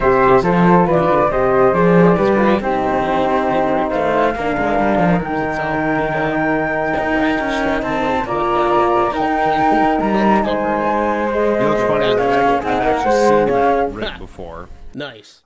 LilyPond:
<<
  \new Staff \with { instrumentName = "flute" } { \time 4/4 \tempo 4 = 138 e''4 c''4 d''4 dis''4 | d''2 c''2~ | c''4 f''2. | g''1~ |
g''2 a''4 ais''4~ | ais''4 g''2 ais''4 | gis''2 dis''2 | f''4 fis''2 f''4 | }
  \new Staff \with { instrumentName = "flute" } { \time 4/4 c''4 a'4 b'4 c''4~ | c''4 b'4 g'2~ | g'4 c''4 ais'2~ | ais'1~ |
ais'2 c''4 d''4~ | d''4 ais'2. | c''1 | cis''4 gis'8 ais'8 c''4 cis''4 | }
  \new Staff \with { instrumentName = "horn" } { \time 4/4 g'4 f'2 g'4 | gis'4 g'8 f'8 dis'2~ | dis'2 d'2 | dis'1~ |
dis'2. f'4~ | f'4 dis'2.~ | dis'2 gis'2~ | gis'4 dis'4 gis'2 | }
  \new Staff \with { instrumentName = "cello" } { \time 4/4 c4 f4 e8 d8 c4 | f4 g4 c'2~ | c'4 a4 ais8 gis8 g8 f8 | dis1 |
dis'4 cis'4 c'4 ais4~ | ais4 dis'2 g4 | gis1 | cis'4 c'8 ais8 gis4 cis'4 | }
>>